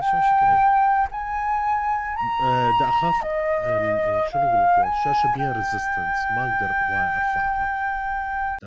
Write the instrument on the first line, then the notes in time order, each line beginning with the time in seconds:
flute
0.00 G5
1.11 G#5
2.16 A#5
3.21 D#5
4.31 F5
4.82 G#5
5.37 G5